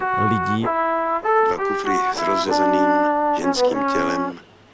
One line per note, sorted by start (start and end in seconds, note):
0.00 0.60 F#4
0.64 1.23 E4
1.23 1.54 A4
1.57 1.85 G4
1.85 2.16 F#4
2.16 2.47 E4
2.49 3.41 D4
3.41 3.55 C#4
3.55 3.71 B3
3.72 4.32 C#4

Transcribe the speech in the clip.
lidí. Dva kufry s rozřezaným ženským tělem